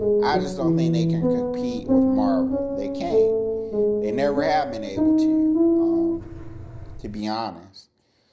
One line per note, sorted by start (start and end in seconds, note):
0.00 0.31 G#3
0.32 0.60 F#3
0.60 1.21 E3
1.21 1.83 B3
1.88 2.49 C4
2.49 3.10 C#4
3.10 3.71 A3
3.71 4.33 G#3
4.33 4.95 C#4
4.96 5.54 D#4
5.54 6.16 E4